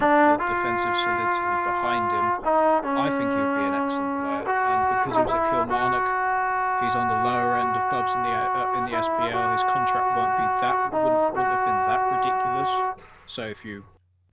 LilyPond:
\new Staff \with { instrumentName = "trombone" } { \time 4/4 \tempo 4 = 148 d'4 f'2.~ | f'2 dis'4 cis'4~ | cis'2. fis'4~ | fis'8 e'16 dis'16 e'4 fis'2~ |
fis'1~ | fis'2 e'4 fis'4~ | fis'2. dis'4 | fis'1 | }